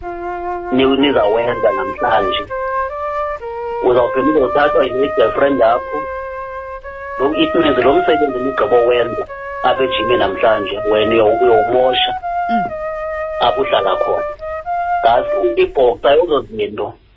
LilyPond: \new Staff \with { instrumentName = "flute" } { \time 4/4 \tempo 4 = 123 f'2 ais'4 c''4 | d''4 c''4 d''4 ais'4 | c''4 d''4 dis''4 c''4~ | c''2 cis''4 dis''4 |
f''4 dis''2 cis''4 | c''4 cis''4 dis''4 f''4 | fis''4 f''4 dis''2 | d''4. dis''8 f''4 d''4 | }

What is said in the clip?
ni- nizawenza namhlanje. Uzawuphinda uzothathwa yile girlfriend yakho. Lo it means lo msebenzi nigqibowenza apha ejimini namhlanje wena uyo- uyowumosha Mm. apho uhlala khona. Ngazi ibhoxa ezo zinto